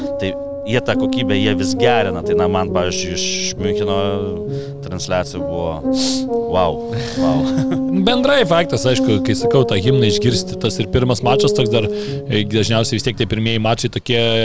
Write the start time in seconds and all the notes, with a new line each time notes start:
0.00 C#4
0.92 C4
1.76 A#3
2.22 G#3
2.67 F#3
3.58 G#3
4.47 C#3
5.36 C#4
5.83 C4
6.28 A#3
7.15 C4
8.06 C#4
8.94 C4
9.40 A#3
9.83 G#3
10.27 F#3
11.21 G#3
12.07 C#3